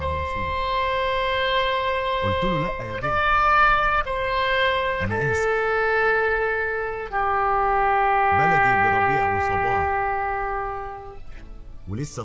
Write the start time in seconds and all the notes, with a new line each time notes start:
0.00 C5
3.01 D5
4.05 C5
5.08 A4
7.10 G4